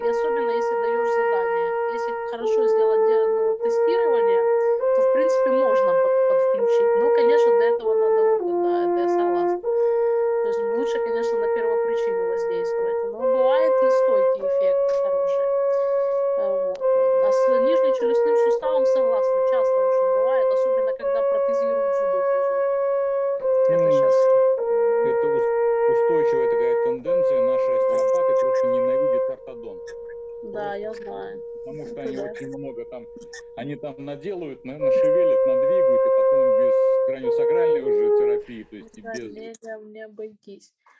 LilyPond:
\new Staff \with { instrumentName = "horn" } { \time 4/4 \tempo 4 = 50 ais'2 a'4 ais'4 | c''4. ais'4 a'8 f'4 | ais'2. c''4 | cis''2 c''4 ais'8 c''8~ |
c''4. cis''2 c''8~ | c''8 ais'2 c''4.~ | c''8 ais'2.~ ais'8~ | ais'4 c''2 ais'8 gis'8 | }